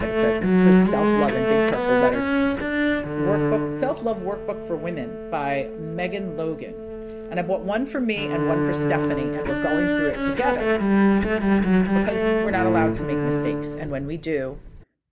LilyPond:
\new Staff \with { instrumentName = "cello" } { \time 4/4 \tempo 4 = 139 a4 fis4 gis4 a4 | b4 cis'4 d'4 d4~ | d4 a2.~ | a1~ |
a2. d4~ | d2 d'4. cis'8 | b8 a8 g4 a8 g8 fis8 g8 | a4 a,4 d2 | }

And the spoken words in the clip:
that it says this. It says self love in big purple letters workbook, self love workbook for women by Megan Logan. And I bought one for me and one for Stephanie, and we're going through it together because we're not allowed to make mistakes. And when we do,